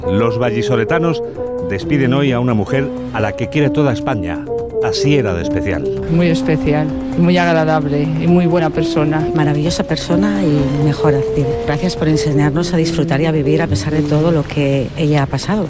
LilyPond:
\new Staff \with { instrumentName = "tuba" } { \time 4/4 \tempo 4 = 134 b4 gis4 ais4 b4 | e4 fis4 b4 cis'4 | d'2 ais8 a8 g4 | d'4 g4 c'2~ |
c'2~ c'8 f'4 e'8~ | e'8 f'4 cis'4 d'4 c'8 | ais8 a4 ais4. a8 g8 | f8 e4 fis8 g8 g,8 d4 | }